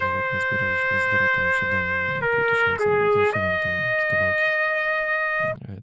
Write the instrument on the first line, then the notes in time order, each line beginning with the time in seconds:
trumpet
0.00 C5
2.21 A#4
2.79 G#4
3.32 D#5